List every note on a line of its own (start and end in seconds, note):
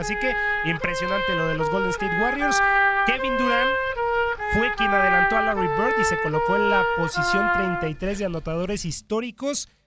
0.00 0.79 G#4
0.80 1.58 C5
1.58 1.98 A#4
1.98 2.38 G#4
2.39 3.18 G4
3.18 3.95 C5
3.95 4.35 A#4
4.38 4.77 G#4
4.77 5.55 G4
5.55 6.32 A4
6.32 7.11 A#4
7.13 7.92 F4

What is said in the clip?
Así que impresionante lo de los Golden State Warriors. Kevin Durant fue quien adelantó a Larry Bird y se colocó en la posición 33 de anotadores históricos